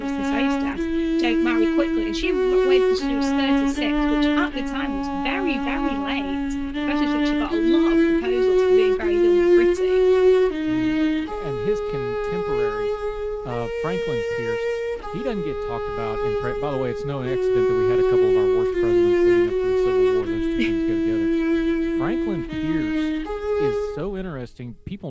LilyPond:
\new Staff \with { instrumentName = "viola" } { \time 4/4 \tempo 4 = 80 cis'4 e'2 fis'4 | cis'4 d'4 cis'2~ | cis'4 d'4 e'4 fis'4 | f'4 fis'4 dis'4 gis'4~ |
gis'2 ais'2 | gis'2. fis'4~ | fis'4 f'4 fis'4 e'4~ | e'2 dis'4 gis'4 | }